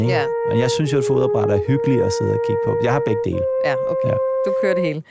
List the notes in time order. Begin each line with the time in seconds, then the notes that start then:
0.00 A#4
0.83 G#4
1.65 A#4
3.31 C5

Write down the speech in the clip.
Ikke? Ja. Men jeg synes jo, at foderbræt er hyggeligt at sidde og kigge på. Jeg har begge dele. Ja, okay. Ja. Du kører det hele.